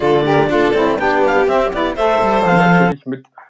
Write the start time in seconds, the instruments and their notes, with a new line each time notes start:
0.00 cello D3, saxophone F4, violin A4, clarinet D5
0.24 saxophone G4, violin A#4
0.48 cello D4, saxophone F4, violin A4
0.73 cello C4, saxophone E4
0.98 cello B3, saxophone D4, violin G4, clarinet G5
1.26 clarinet F5
1.47 saxophone C4, cello C4, clarinet E5
1.72 cello B3, saxophone E4, clarinet D5
1.95 cello A3, saxophone A4, violin C5, clarinet E5
2.21 cello G3
2.44 cello F3, clarinet F5